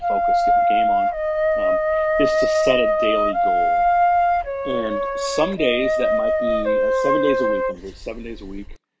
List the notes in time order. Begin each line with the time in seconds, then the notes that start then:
0.00 F5
1.11 D#5
3.32 F5
4.43 C#5
5.57 D#5
6.64 C5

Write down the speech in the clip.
focused, get my game on, um, is to set a daily goal. And some days that might be uh, seven days a week. I'm gonna do seven days a week